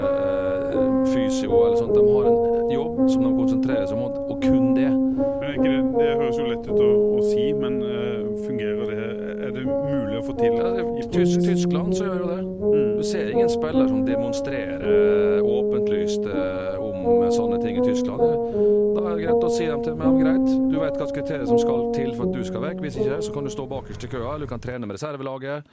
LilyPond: \new Staff \with { instrumentName = "tuba" } { \time 4/4 \tempo 4 = 81 cis'4 c'4 ais8 gis8 ais4 | c'4 cis'4 c'4 cis'8 c'8 | ais4 gis2.~ | gis4 cis'4 ais4 f4 |
fis4 gis4 ais8 c'8 cis'4 | gis2 cis'4 ais4 | b8 ais8 gis4 ais4 c'4 | cis'4 ais4 fis4 gis4 | }